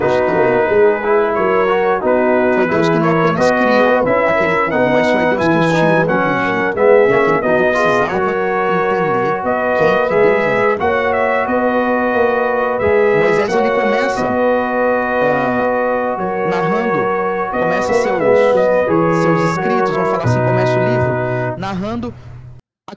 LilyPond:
<<
  \new Staff \with { instrumentName = "trumpet" } { \time 4/4 \tempo 4 = 89 b'2 cis''4 b'4~ | b'8 cis''8 dis''4 e''4 fis''4 | gis''4 fis''4 e''4 dis''4 | cis''2 dis''4 e''4 |
fis''8 e''8 dis''2 e''4 | fis''4 dis''2. | cis''2 dis''8 e''16 fis''16 e''8 dis''8 | cis''2 b'2 | }
  \new Staff \with { instrumentName = "horn" } { \time 4/4 fis'4 gis'4 ais'4 fis'4 | gis'8 ais'8 b'4. ais'8 b'4~ | b'4. ais'8 gis'4 fis'8 gis'8 | ais'2 b'2 |
cis''4 b'2. | cis''4 b'2. | ais'2 b'2~ | b'4 ais'4 fis'2 | }
  \new Staff \with { instrumentName = "trombone" } { \time 4/4 dis'4. e'4 fis'8 dis'4 | e'4 fis'4 e'4 dis'4 | e'8 dis'8 cis'4 b8 cis'8 dis'8 f'8 | fis'2. gis'4 |
fis'2. gis'4 | fis'1~ | fis'2. b4 | gis'4 fis'8 e'8 dis'2 | }
  \new Staff \with { instrumentName = "tuba" } { \time 4/4 b8 ais8 gis4 fis4 b4 | e4 b4 cis'4 b4 | e4 fis4 gis8 ais8 b4 | fis2 b8 ais8 gis4 |
ais4 b4 ais4 gis4 | ais4 b2. | fis2 b8 ais8 gis8 fis8 | e4 fis4 b,2 | }
>>